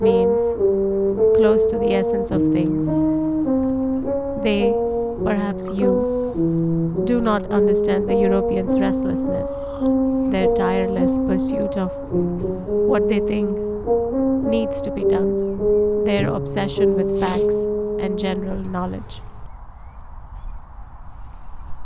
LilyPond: \new Staff \with { instrumentName = "tuba" } { \time 4/4 \tempo 4 = 104 ais4 g4 a4 ais4 | dis4 dis'4 c'4 cis'4 | ais4 fis4 b4 e4 | fis4 gis4 ais4 c'4 |
cis'4 c'4 ais4 c'4 | cis'4 f8 fis8 gis2 | ais8 c'8 cis'4 g4 gis4 | cis4 g4 gis2 | }